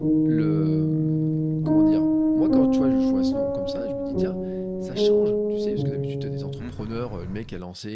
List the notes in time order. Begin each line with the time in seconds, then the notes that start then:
0.00 D#3
1.66 D#4
2.50 C4
3.31 C#4
4.14 F#3
4.95 G#3
5.76 C#3